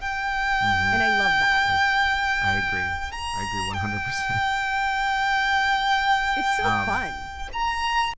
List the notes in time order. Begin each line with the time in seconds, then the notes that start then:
0.00 G5
3.11 A#5
3.73 G5
7.52 A#5